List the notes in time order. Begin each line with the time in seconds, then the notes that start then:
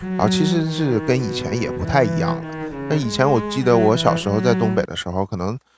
0.01 F#3
0.59 D#3
1.19 B2
1.83 E3
2.42 D#3
2.71 C#3
3.01 G#3
3.62 F#3
3.92 E3
4.22 F#3